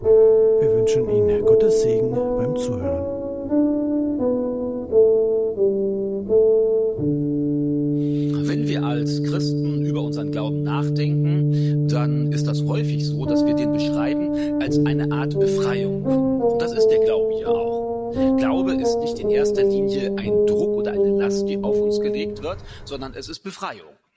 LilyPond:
\new Staff \with { instrumentName = "tuba" } { \time 4/4 \tempo 4 = 86 a4. gis8 a4 b4 | cis'4 d'4 b4 a4 | g4 a4 d2~ | d1~ |
d2. d'4~ | d'4 d4 g4 c'8 ais8 | a4 ais4 c'4 ais8 gis8 | g4 gis4 g4 gis4 | }